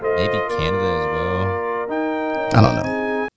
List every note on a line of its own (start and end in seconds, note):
0.00 0.47 A3
0.00 1.88 F4
0.00 0.46 C5
0.00 0.49 D#5
0.46 1.87 A#3
0.46 2.81 A#4
0.46 1.89 D5
1.87 2.34 D#4
1.87 3.28 D#4
1.87 2.83 G5
2.35 2.81 C#4
2.81 3.28 C4
2.81 3.28 G#4
2.81 3.28 G#5